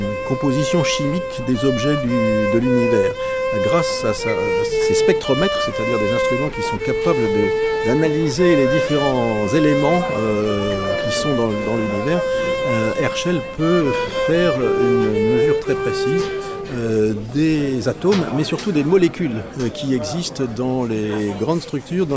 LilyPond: \new Staff \with { instrumentName = "violin" } { \time 4/4 \tempo 4 = 115 c''2. d''4 | c''4 b'4 c''2 | ais'4 a'4 d''4 c''4~ | c''8 ais'8 a'2. |
c''4 d''8 c''2~ c''8 | d''2 c''2~ | c''2 d''8 b'8 c''8 d''8 | g'4 a'4 g'2 | }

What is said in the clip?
composition chimique des objets de l'univers. Grâce à ces spectromètres, c'est-à-dire des instruments qui sont capables d'analyser les différents éléments euh, qui sont dans, l'univers, Herschel peut faire une mesure très précise euh, des atomes, mais surtout des molécules euh, qui existent dans les grandes structures dans